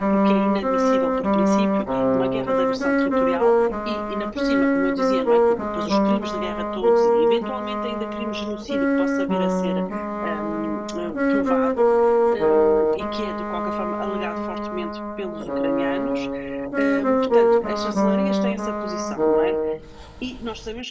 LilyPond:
\new Staff \with { instrumentName = "bassoon" } { \time 4/4 \tempo 4 = 97 g4 c'4 g4 c4 | c'8 cis'8 c'8 ais8 gis4 cis'4 | c'8 ais8 gis8 g8 gis4 ais4 | gis2 cis'4 fis4 |
gis2 cis'8 c'8 ais4 | dis4 gis2.~ | gis4 cis2 cis'8 c'8 | ais8 gis8 g4 gis4 dis4 | }